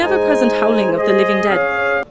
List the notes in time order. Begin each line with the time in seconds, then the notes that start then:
0.00 G#3 D#4 C5 G#5
0.96 G#4 D#5
1.49 C#4 C#5 F5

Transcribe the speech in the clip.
ever present howling of the living dead.